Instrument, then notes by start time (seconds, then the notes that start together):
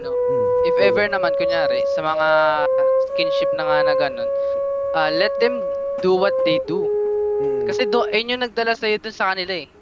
horn
0.00 B4
1.03 C#5
2.06 D#5
2.55 C5
3.07 C#5
3.58 C5
4.08 C#5
6.13 C5
6.64 G#4